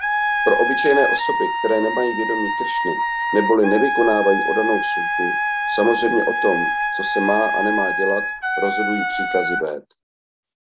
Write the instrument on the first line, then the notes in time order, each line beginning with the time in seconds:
trumpet
0.00 G#5
1.18 A#5
3.62 G#5
8.42 F#5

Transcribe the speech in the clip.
Pro obyčejné osoby, které nemají vědomí Kršny, neboli nevykonávají odanou službu, samozřejmě o tom, co se má a nemá dělat, rozhodují příkazy véd.